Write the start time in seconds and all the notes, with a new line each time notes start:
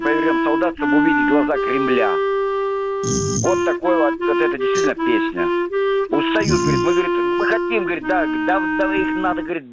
0.00 E4
0.78 D4
1.51 G4
3.42 F4
3.80 E4
4.17 F4
4.56 G4
4.94 E4
5.33 F4
5.69 G4
6.08 E4
6.47 F4
7.99 D#4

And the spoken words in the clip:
повернем солдат, чтобы увидеть глаза Кремля. Вот такой вот, вот это действительно песня. Устают, говорит, мы, говорит, мы хотим, говорит, да, да, да, их надо, говорит,